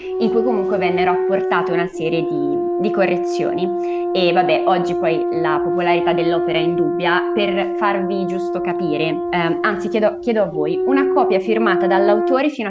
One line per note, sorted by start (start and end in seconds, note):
0.00 1.90 F#4
1.93 10.50 F4
10.52 11.44 F#4
11.44 12.39 F4